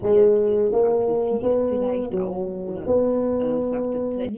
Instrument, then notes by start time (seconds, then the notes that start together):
tuba
0.02 G#3
0.72 A#3
1.42 B3
2.11 F#3
2.86 B3